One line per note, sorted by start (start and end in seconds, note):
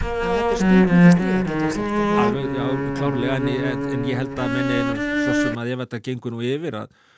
0.01 0.59 A#3
0.59 0.87 F#3
0.87 1.17 F3
1.18 1.45 F#3
1.45 1.74 D#3
1.75 2.33 G#3
2.33 4.37 C#3
4.38 4.96 C#4
4.96 5.54 D4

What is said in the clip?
Þannig að þetta er stundmilli stríða, getur við sagt. Alveg, já, klárlega, en en ég held að menni einu svo sem að ef þetta gengur nú yfir að,